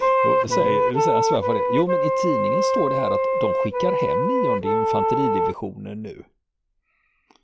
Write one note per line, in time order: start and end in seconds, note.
0.00 0.46 C5
0.49 0.92 B4
0.92 1.38 A4
1.39 1.85 B4
1.86 3.70 C5
3.70 4.61 B4
4.61 5.53 A4